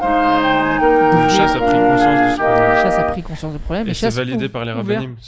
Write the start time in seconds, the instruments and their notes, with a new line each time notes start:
0.00 bassoon G#3, clarinet D#4, oboe C5, flute F5
0.42 flute G5
0.62 flute G#5
0.78 bassoon A#3, oboe A#4, flute G5
1.57 bassoon A#2, clarinet D4, flute F5
1.99 oboe G#4
2.37 bassoon D#3, clarinet A#3, oboe G4, flute D#5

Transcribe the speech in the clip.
Euh, Donc Chasse a pris de- conscience de ce problème. Chasse a pris conscience du problème. Et c'est validé par les rabbinim.